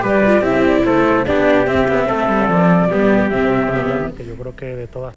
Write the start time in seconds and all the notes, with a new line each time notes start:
0.00 G3 G4 B4
0.06 D5
0.25 F4
0.40 C4 E4 G4 E5
0.66 D5
0.85 A3 A4 C5
1.26 B3 D4 G4 D5
1.66 C4 E5
1.88 B3
2.07 A3 A4
2.28 G3
2.48 F3 D5
2.89 G3 B3 G4
3.29 C3 C4 E5
3.73 B3